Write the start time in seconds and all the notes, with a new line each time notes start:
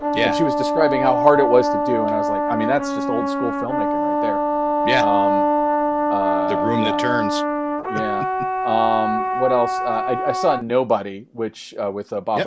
0.00 D4
2.77 C#4
3.68 D4
7.85 F#4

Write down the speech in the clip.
Yeah. And she was describing how hard it was to do, and I was like, I mean, that's just old school filmmaking right there. yeah. Um, uh, the room yeah, that turns. yeah. Um, what else? Uh, I, I saw Nobody, which uh, with uh, Bob Yep.